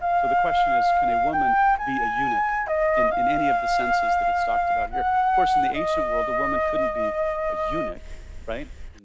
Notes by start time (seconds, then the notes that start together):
0.00 F5
1.32 G5
1.78 G#5
2.67 D#5
3.11 F5
4.90 F#5
5.73 D#5